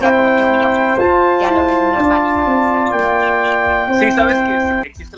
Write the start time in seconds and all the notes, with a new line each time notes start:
0.00 C4 E4 C5 G5
0.98 F4 A5
1.47 E4
1.96 D4 D5
2.45 C4
2.91 A#3 G5
3.86 C4 E4 C5